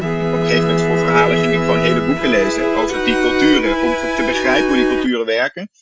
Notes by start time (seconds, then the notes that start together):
0.00 E3 B3 G#4 E5
2.16 E4 G#4 B4
2.88 D#4 F#4 F#5
3.62 E4 G#5
4.32 D#4 F#4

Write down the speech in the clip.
op een gegeven moment voor verhalen ging ik gewoon hele boeken lezen over die culturen. Om te begrijpen hoe die culturen werken.